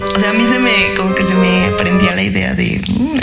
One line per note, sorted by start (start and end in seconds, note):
0.00 1.06 G3
0.00 1.58 G4
0.00 1.06 B4
0.00 1.05 D5
1.06 1.33 C4
1.06 1.86 C5
1.06 2.11 D#5
1.33 1.59 A#3
1.59 1.87 G#3
1.59 2.11 G#4
1.87 2.11 G3
1.87 2.11 D5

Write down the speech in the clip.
o sea, a mí se me, como que se me prendía la idea de, "Mm,